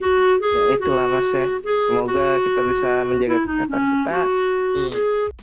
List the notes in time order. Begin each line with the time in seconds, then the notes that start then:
0.01 F#4
0.40 G#4
0.79 F#4
1.63 G#4
2.05 F#4
3.26 E4
3.46 D#4
3.67 C#4
4.10 F#4
4.90 G#4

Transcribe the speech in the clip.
ya itulah mas ya. Semoga kita bisa menjaga kesehatan kita. Hmm.